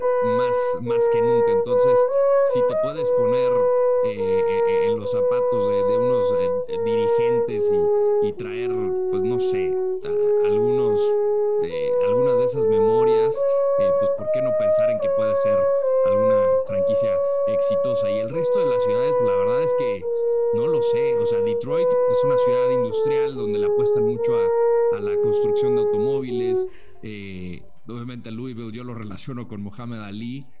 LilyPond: \new Staff \with { instrumentName = "horn" } { \time 4/4 \tempo 4 = 72 b'4 ais'4 b'8 cis''8 b'16 dis''16 b'8~ | b'4 ais'4 b'2 | ais'4 gis'4 fis'2 | gis'2 b'4 a'4 |
cis''4 dis''4 cis''4 c''4 | cis''2 b'2 | ais'2 b'4. a'8 | gis'4 ais'4 gis'4. fis'8 | }